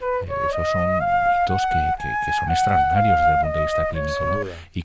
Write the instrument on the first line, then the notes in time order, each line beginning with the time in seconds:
flute
0.00 B4
0.27 C#5
0.52 D#5
0.99 F5
1.47 F#5
1.98 G#5
2.47 F#5
2.95 F5
3.43 D#5
3.94 C#5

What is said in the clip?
eh, esos son hitos que, que, son extraordinarios desde el punto de vista clínico, Y